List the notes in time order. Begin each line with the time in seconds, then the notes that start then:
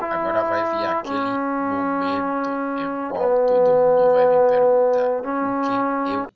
0.00 E4
1.04 C#4
3.15 B3
5.23 C#4